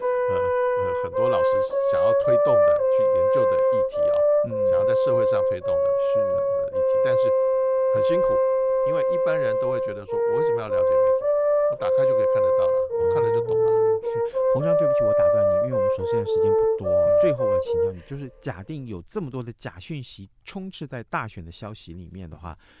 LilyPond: \new Staff \with { instrumentName = "horn" } { \time 4/4 \tempo 4 = 107 b'2 c''4 cis''4 | d''4 c''2 d''4 | c''2 cis''2 | c''1~ |
c''2 ais'4 c''4 | d''4 c''2 ais'4 | a'4 ais'8 c''8 d''2 | c''8 ais'8 a'4 d''4 c''8 ais'8 | }